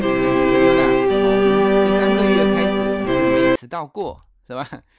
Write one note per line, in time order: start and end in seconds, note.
0.00 1.08 C3
0.00 1.07 E4
0.00 3.55 G4
0.00 1.06 C5
1.08 3.05 G3
1.08 3.07 B3
1.08 3.06 D5
3.05 3.55 C3
3.05 3.55 E4
3.05 3.55 C5